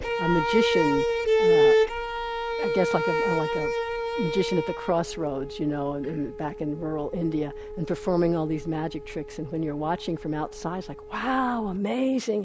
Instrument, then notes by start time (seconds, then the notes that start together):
violin
0.03 A#4
1.25 A4
1.88 A#4
4.96 G#4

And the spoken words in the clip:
a magician, uh, I guess like a like a magician at the crossroads, you know, in, back in rural India, and performing all these magic tricks. And when you're watching from outside, it's like, wow, amazing!